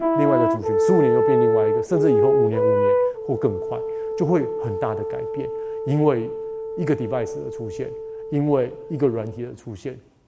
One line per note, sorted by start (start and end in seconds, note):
0.00 0.61 E4
0.62 1.88 A4
1.89 2.52 G#4
2.52 3.14 B4
3.14 9.46 A4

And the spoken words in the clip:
另外一个族群，十五年又变另外一个，甚至以后五年五年或更快，就会很大的改变。因为 一个 device 的出现，因为一个软体的出现，